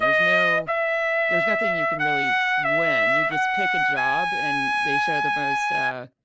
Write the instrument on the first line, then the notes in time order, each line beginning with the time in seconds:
trumpet
0.00 D#5
0.67 E5
1.99 F#5
2.64 E5
3.30 F#5
3.96 G#5